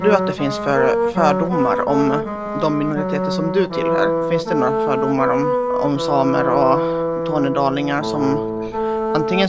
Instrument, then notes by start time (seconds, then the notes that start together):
bassoon
0.00 F#3
0.37 G#3
0.74 A#3
1.14 F#3
1.49 B3
1.86 A3
2.24 G#3
2.94 F#3
3.69 E3
4.44 A3
5.15 B3
5.93 E3
7.97 A2
8.71 A3